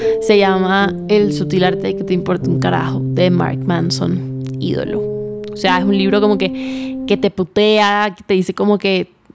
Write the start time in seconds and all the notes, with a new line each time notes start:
0.00 A3
0.40 G3
0.80 F3
1.19 D3
1.60 G3
2.41 C3
4.85 G#3
5.65 C4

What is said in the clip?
se llama El sutil arte de que te importa un carajo de Mark Manson, ídolo. O sea, es un libro como que, que te putea, que te dice como que